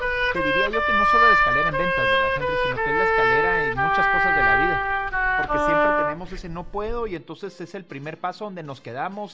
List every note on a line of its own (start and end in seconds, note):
0.00 0.34 B4
0.34 0.68 C5
0.72 1.72 D5
1.72 2.40 C5
2.40 2.74 B4
2.76 3.76 A4
3.76 5.11 G4
5.11 5.45 F#4
5.48 6.16 D4